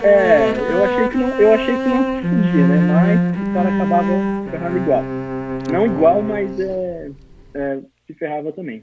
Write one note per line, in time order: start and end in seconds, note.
0.00 0.56 A3
0.56 1.11 B3
1.13 2.22 C4
2.22 3.33 F3
3.35 4.46 G3
4.46 6.68 C3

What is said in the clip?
É, eu achei que não, eu achei que não se fudia, né? Mas o cara uhum. acabava ferrando igual. Não igual, mas é, é, se ferrava também.